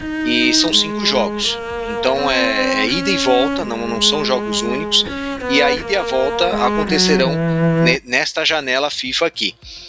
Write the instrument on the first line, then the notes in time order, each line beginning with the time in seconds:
cello
0.00 D#4
0.72 G#3
1.44 A#3
2.17 C4
2.90 C#4
3.61 G#3
5.08 C#4
5.41 B3
5.80 A#3
6.51 G#3
6.88 F#3
7.22 E3